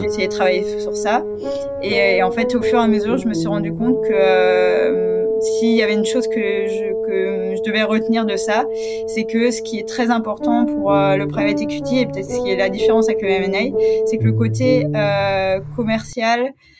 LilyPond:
\new Staff \with { instrumentName = "tuba" } { \time 4/4 \tempo 4 = 127 gis2. cis'4 | ais4 b8 a8 gis8 fis8 e4 | a1~ | a1~ |
a1~ | a2 d'4 d4 | d'4 cis'4 b4 a4 | g4 a4 a,4 d4 | }